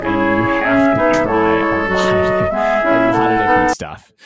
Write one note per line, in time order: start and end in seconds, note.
0.00 0.62 C#3
0.00 0.63 E4
0.00 1.24 G#4
0.00 0.63 C#5
0.63 0.94 C#4
0.63 0.95 C#4
0.63 1.26 E5
0.95 1.27 B3
0.95 1.26 D#4
1.24 1.57 A3
1.24 1.86 E4
1.24 2.49 A4
1.24 1.89 C#5
1.57 1.88 G#3
1.86 2.50 F#3
1.86 2.48 F#4
1.86 2.50 D#5
2.49 2.81 G#3
2.49 2.81 B3
2.49 3.13 G#4
2.49 3.12 E5
2.82 3.12 C#4
2.82 3.43 E4
3.12 3.43 A3
3.12 3.73 A4
3.12 3.73 F#5
3.43 3.73 B3
3.43 3.73 D#4